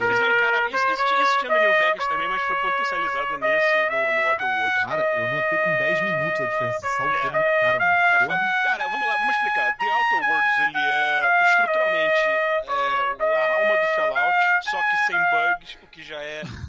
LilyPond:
\new Staff \with { instrumentName = "trumpet" } { \time 4/4 \tempo 4 = 123 ais'4. c''8 cis''4 dis''4 | cis''2. dis''4 | e''4 fis''4 dis''2~ | dis''2 cis''4 dis''4 |
f''4 fis''4 gis''2 | ais''4 gis''4 fis''4 f''4 | dis''2 cis''4 dis''4~ | dis''4 f''4 gis''4 f''4 | }